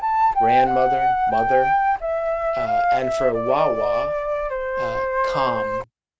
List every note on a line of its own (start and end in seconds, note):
0.00 0.33 A5
0.35 0.66 G5
0.66 1.31 F#5
1.31 1.97 G5
2.00 2.65 E5
2.65 2.99 F5
2.99 3.33 E5
3.33 4.49 D5
4.49 5.83 C5